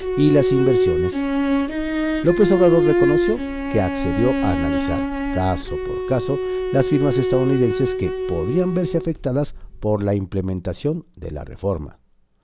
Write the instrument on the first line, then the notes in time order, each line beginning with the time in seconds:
viola
0.00 F#4
1.12 C#4
1.68 D#4
2.26 F4
3.36 C#4
5.66 F#4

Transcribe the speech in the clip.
y las inversiones. López Obrador reconoció que accedió a analizar caso por caso las firmas estadounidenses que podrían verse afectadas por la implementación de la reforma,